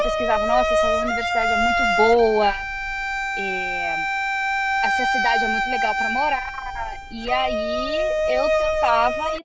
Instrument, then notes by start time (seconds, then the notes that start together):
violin
0.00 D#5
1.07 F5
2.18 G5
7.28 D#5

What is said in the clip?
pesquisava, nossa, essa universidade é muito boa, é, essa cidade é muito legal para morar, e aí eu tentava, e